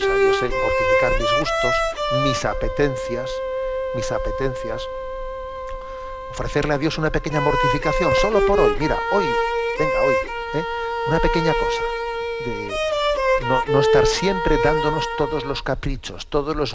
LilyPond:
\new Staff \with { instrumentName = "violin" } { \time 4/4 \tempo 4 = 123 g'4 c''4. d''8 e''4 | d''4 c''2.~ | c''1~ | c''2. b'4 |
c''4 g'8 gis'8 ais'2 | c''4 ais'2.~ | ais'2 dis''8 d''8 c''8 ais'8 | a'4 ais'2. | }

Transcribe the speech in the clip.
sea, yo sé mortificar mis gustos, mis apetencias, mis apetencias, ofrecerle a Dios una pequeña mortificación, solo por hoy, mira, hoy, venga, hoy, ¿eh? una pequeña cosa, de no, no, estar siempre dándonos todos los caprichos, todos los